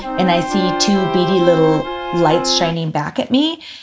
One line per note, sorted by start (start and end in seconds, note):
0.00 0.47 C4
0.00 0.47 D#4
0.00 2.73 C5
0.00 1.82 G5
0.47 0.91 D4
0.47 0.92 F4
0.91 1.37 E4
0.91 1.37 G4
1.37 1.83 C4
1.37 1.83 E4
1.82 2.28 F4
1.82 2.73 F4
1.82 2.73 G#5
2.30 2.73 C4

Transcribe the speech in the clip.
and I see two beady little lights shining back at me,